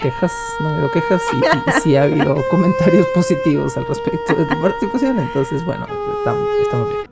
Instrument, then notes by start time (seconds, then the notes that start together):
violin
0.00 A#4
2.36 C5
3.53 A#4
5.87 G#4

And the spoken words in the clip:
quejas, no ha habido quejas y, y sí ha habido comentarios positivos al respecto de tu participación, entonces bueno, tam- estamos bien.